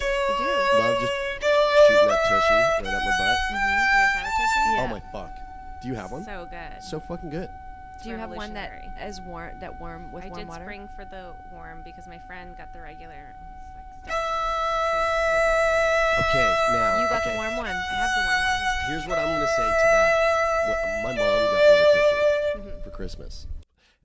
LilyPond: \new Staff \with { instrumentName = "violin" } { \time 4/4 \tempo 4 = 85 cis''2 d''4 e''4 | fis''4 g''4 a''4 fis''4~ | fis''1~ | fis''1~ |
fis''1 | e''1~ | e''4 fis''2 e''4~ | e''2 d''2 | }